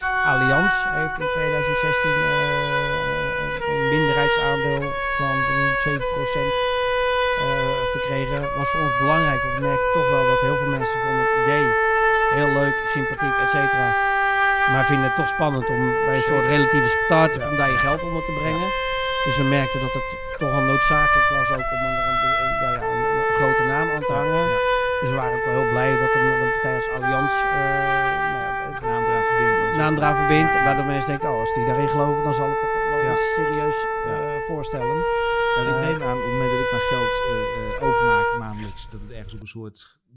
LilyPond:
\new Staff \with { instrumentName = "oboe" } { \time 4/4 \tempo 4 = 50 fis'4 b'2 ais'4 | cis''4 b'2 cis''4 | b'4 a'2 g'4~ | g'4 a'4. d''8 c''4~ |
c''4 d''4 e''4 a'4 | b'4 a'4. g'4. | a'4 g'4 a'2~ | a'4 ais'4 b'4. ais'8 | }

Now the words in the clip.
Allianz heeft in 2016 eh, een minderheidsaandeel van van 7% eh, verkregen. Was voor ons belangrijk, want we merkten toch wel dat heel veel mensen vonden het idee heel leuk, sympathiek, et cetera. Maar vinden het toch spannend om bij een Zeker. soort relatieve start-up Ja, om daar je ja, geld onder te brengen. Dus we merkten dat het toch al noodzakelijk was ook om een, een- ja, ja, een, een grote naam aan te hangen. Dus we waren ook wel heel blij dat een, een partij als Allianz eh nou ja, naam eraan verbindt. naam eraan verbindt. Ja, ja. waardoor mensen denken, oh, als die daarin geloven, dan zal het toch wel iets serieus eh, voorstellen. Ja, want ik Eh, neem aan, op het moment dat ik mijn geld eh, eh, overmaak maandelijks, dat het ergens op een soort